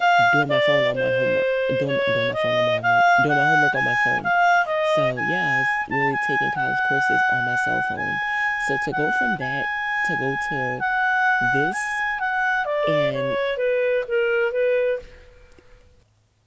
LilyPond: \new Staff \with { instrumentName = "clarinet" } { \time 4/4 \tempo 4 = 128 f''4 d''4 c''2 | cis''4 dis''4 f''4 fis''4 | gis''4 f''4 dis''4 gis''4~ | gis''8 a''8 gis''4 fis''2~ |
fis''4 gis''2 fis''4 | gis''2. fis''4~ | fis''4 gis''4 fis''4 d''4 | cis''4 b'4 ais'4 b'4 | }